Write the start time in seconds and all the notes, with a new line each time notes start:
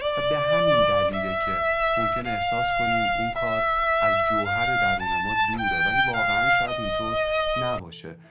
0.00 D5
1.12 E5
2.24 F5
3.35 E5
4.45 F5
4.99 A5
5.58 G5
6.13 F5
6.67 D#5